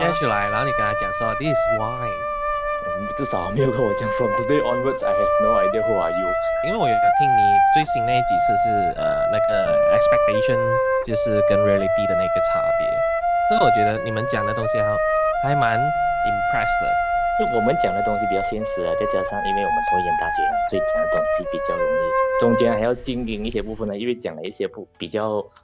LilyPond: \new Staff \with { instrumentName = "flute" } { \time 4/4 \tempo 4 = 84 d''2 e''8 d''4.~ | d''4 c''2 d''4 | e''4. f''8 g''4 f''4~ | f''8 e''4 d''4 c''4 d''8~ |
d''8 e''2 f''4 cis''8~ | cis''8 dis''4 f''2~ f''8~ | f''2 cis''4 gis''4~ | gis''8 g''16 f''16 dis''4 cis''8 c''4. | }